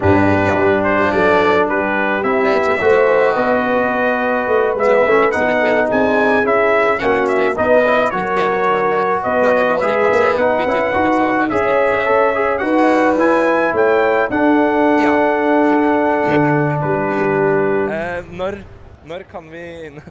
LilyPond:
<<
  \new Staff \with { instrumentName = "trumpet" } { \time 4/4 \tempo 4 = 107 b'4. c''8 d''4 b'4 | e''2 dis''2~ | dis''8 e''4 fis''4 gis''4 e''8~ | e''8 fis''8 e''8 dis''4 cis''4.~ |
cis''8 dis''4 e''4 fis''4.~ | fis''8 e''2 fis''4 gis''8~ | gis''8 g''4 fis''2~ fis''8~ | fis''2 b'2 | }
  \new Staff \with { instrumentName = "horn" } { \time 4/4 g'2 a'4 g'4~ | g'4 c''4 b'2~ | b'2 a'8 gis'4.~ | gis'8 fis'4 b'4 ais'4.~ |
ais'8 b'2.~ b'8~ | b'8 cis''2 b'4.~ | b'8 cis''4 a'2~ a'8~ | a'2 g'2 | }
  \new Staff \with { instrumentName = "trombone" } { \time 4/4 d'1 | e'4 fis'2.~ | fis'8 b8 cis'8 dis'2 e'8~ | e'8 cis'4 dis'8 e'8 fis'4.~ |
fis'4. gis'4 dis'8 e'8 fis'8~ | fis'8 gis'4 a'8 gis'8 fis'4 e'8~ | e'4. d'2~ d'8~ | d'1 | }
  \new Staff \with { instrumentName = "tuba" } { \time 4/4 g,4 g4 fis4 g4 | c'8 b8 a4 b2 | a8 gis8 a8 b4 c'4 cis'8~ | cis'8 ais4 b4 fis4.~ |
fis8 b4 gis8 ais8 b8 cis'8 dis'8~ | dis'8 cis'2 dis'4 e'8~ | e'8 a4 d'2~ d'8~ | d'4 d4 g2 | }
>>